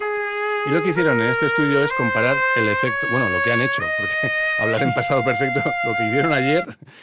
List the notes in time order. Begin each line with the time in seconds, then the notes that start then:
0.00 G#4
0.95 A#4
1.90 C5
2.85 C#5
3.79 D#5
4.77 F5